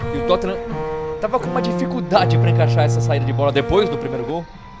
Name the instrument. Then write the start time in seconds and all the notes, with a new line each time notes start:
double bass
0.00 A#3
0.71 D#3
1.44 F3
2.17 A#2
3.57 A#3